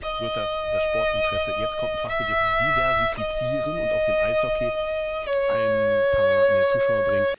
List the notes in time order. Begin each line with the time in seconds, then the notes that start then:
0.02 D#5
2.09 E5
3.17 D#5
5.26 C#5